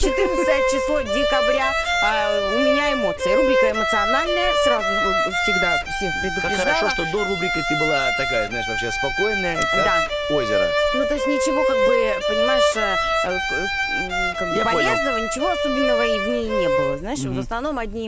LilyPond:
\new Staff \with { instrumentName = "violin" } { \time 4/4 \tempo 4 = 113 c''2 d''4 e''8 f''8 | d''2 c''4 e''4 | d''4 e''4 f''4 g''4~ | g''4. f''2~ f''8 |
g''2 e''4 d''4~ | d''4 c''2 d''4 | e''4 g''4. f''8 e''4~ | e''4 d''2 c''4 | }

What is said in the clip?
14 число декабря а, у меня эмоции. Рубрика эмоциональная, сразу э, всегда всех Как предупреждала. хорошо, что до рубрики ты была такая, знаешь, вообще спокойная, как Да. озеро. Ну, то есть ничего, как бы, понимаешь, э, э, как бы Я понял. полезного, ничего особенного и в ней не было. Знаешь, Мгм. в основном одни